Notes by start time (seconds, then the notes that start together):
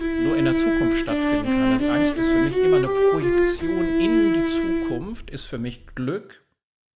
0.00 E4
1.08 D4
1.44 C4
1.79 D4
2.16 E4
2.50 F#4
2.84 G4
3.20 F4
3.60 E4